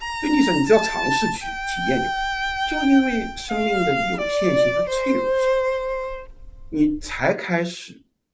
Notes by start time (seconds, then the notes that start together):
0.00 A#5
0.66 A5
1.40 G5
3.48 F5
4.18 D5
4.86 C5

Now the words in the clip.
对你说，你只要尝试去体验，就就因为生命的有限性和脆弱性，你才开始